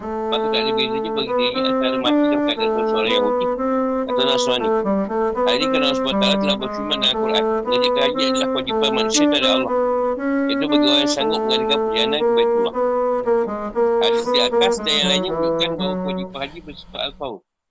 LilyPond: \new Staff \with { instrumentName = "bassoon" } { \time 4/4 \tempo 4 = 118 a2~ a8 b8 c'4 | d'4 a4 b4 c'4 | b4 a8 g8 a8 b8 c'4 | g4 gis4 a4 b4 |
c'4 a4 d'8 c'8 b4 | cis'4 d'4 a2 | ais4 b4 ais8 gis8 ais4 | b8 ais8 gis8 fis8 e4 fis4 | }